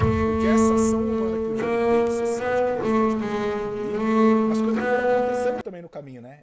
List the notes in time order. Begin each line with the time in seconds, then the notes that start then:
0.00 A3
1.61 A#3
2.39 B3
2.83 A3
3.20 G#3
3.97 A3
4.79 B3